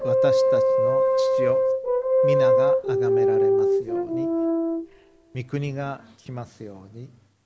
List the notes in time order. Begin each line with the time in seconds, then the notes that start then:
0.00 C5
1.84 B4
2.01 C5
2.84 G4
3.87 F4
4.05 E4